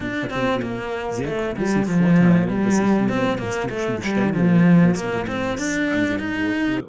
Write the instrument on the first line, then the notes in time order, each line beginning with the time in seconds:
cello
0.00 D4
0.30 C4
0.62 A#3
1.25 A3
1.56 G3
1.87 F3
2.47 G3
3.08 C4
3.37 A#3
3.69 A3
4.03 G3
4.33 F3
4.95 A#3
5.27 C4
5.58 D4
6.19 D#4